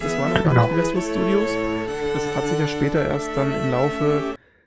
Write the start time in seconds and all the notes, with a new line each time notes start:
0.00 E3 B3 G#4 E5
0.24 F#3 A4
0.47 G#3 E4 B4
0.71 E3 G#4
0.92 A3 A4 C#5
1.41 A2
1.86 D3 D4 F#5
2.95 A3 E5
3.89 C#4
4.14 G4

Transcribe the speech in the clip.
Das war noch gar genau. nicht die Westwood Studios. Das hat sich ja später erst dann im Laufe